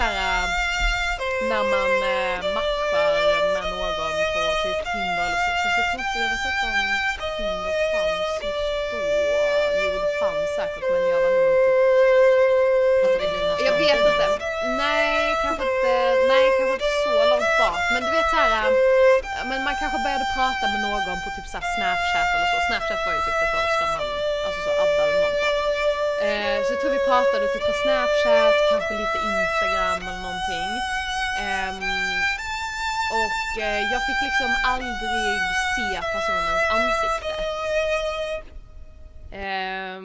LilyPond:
\new Staff \with { instrumentName = "violin" } { \time 4/4 \tempo 4 = 50 f''4 c''4 d''4 dis''4 | f''4 g''4 dis''4 d''4~ | d''4 c''2 d''4 | e''4 c''4 d''8 e''16 f''16 e''8 c''8 |
g''2 f''4 e''4 | d''2 cis''4 d''4 | e''4 fis''4. g''8 a''4 | g''4 fis''4 e''4 dis''4 | }